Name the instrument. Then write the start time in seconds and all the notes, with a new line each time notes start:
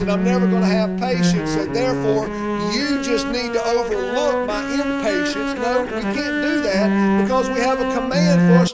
cello
0.00 F#3
1.12 F3
1.37 D#3
1.66 C#3
2.24 G#3
2.81 C#4
3.35 A#3
3.94 B3
4.51 C#4
5.07 D4
5.32 C#4
5.56 B3
5.90 A3
6.02 G3
6.14 D4
6.72 G3
7.28 C4
8.13 F3